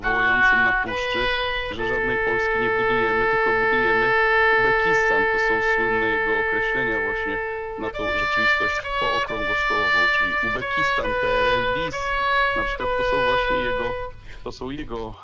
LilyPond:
\new Staff \with { instrumentName = "oboe" } { \time 4/4 \tempo 4 = 136 fis'2 b'2 | a'1~ | a'1~ | a'1~ |
a'2 d''2 | cis''4 d''2. | cis''4 b'2 cis''4~ | cis''4 b'2. | }